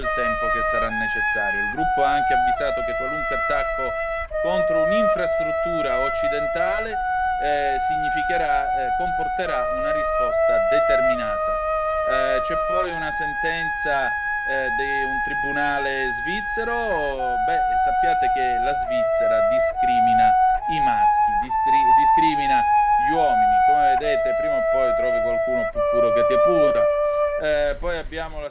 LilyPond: \new Staff \with { instrumentName = "flute" } { \time 4/4 \tempo 4 = 70 dis''4 gis''4 fis''4 e''4~ | e''4 dis''4 e''2 | fis''2. dis''4 | e''4 dis''2 gis''4~ |
gis''1 | fis''2 e''4 fis''4 | gis''4 a''4 gis''4 fis''4 | e''2 d''2 | }